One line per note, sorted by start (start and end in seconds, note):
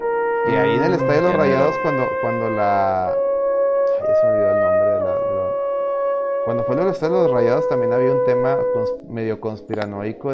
0.00 0.98 A#4
0.98 2.98 C5
3.03 4.01 C#5
4.01 5.00 D#5
5.00 7.00 C#5
7.01 9.00 B4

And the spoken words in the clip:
Que ahí en el Mm, estadio de los era. Rayados, cuando, cuando la. Ay, ya se me olvidó el nombre de la. de la- Cuando fue lo del estadio de los Rayados también había un tema cons- medio conspiranoico